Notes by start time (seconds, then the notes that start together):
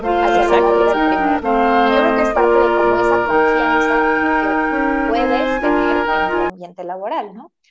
0.00 A3 F4 C5 F5
0.47 A#3 A#4 D5
0.92 D#4 G5
1.17 D4
1.41 A3 C4 C5 F5
1.89 D#5
2.34 A#3 F4 A#4 D5
2.80 A#2
3.26 D#3 D#4 G5
4.21 D#4
4.71 C#4
5.12 C4 C5 G#5
5.60 D4 F4 A#4
6.05 D#4 G5
6.28 F4 G#5